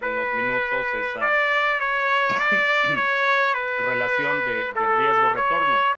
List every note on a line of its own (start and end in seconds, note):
0.01 1.20 B4
1.20 1.80 D5
1.80 2.39 C#5
2.39 2.96 D5
2.96 3.53 C#5
3.53 4.72 B4
4.75 5.35 A4
5.35 5.94 C#5